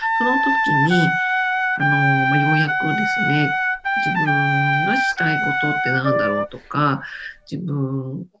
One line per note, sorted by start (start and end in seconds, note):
0.00 0.89 A5
0.89 1.79 F#5
1.79 2.66 G5
2.66 3.78 F#5
3.83 4.15 G5
4.15 4.26 A5
4.26 5.16 G5
5.16 6.04 F#5
6.04 6.48 D5